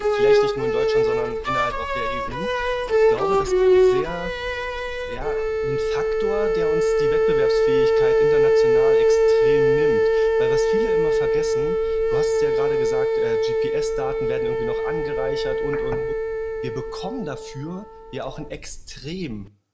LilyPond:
\new Staff \with { instrumentName = "viola" } { \time 4/4 \tempo 4 = 104 gis'4 a'4. d''8 cis''4 | b'4 a'8 g'8 fis'4 b'4~ | b'4 a'2.~ | a'1~ |
a'1~ | a'1~ | a'1~ | a'1 | }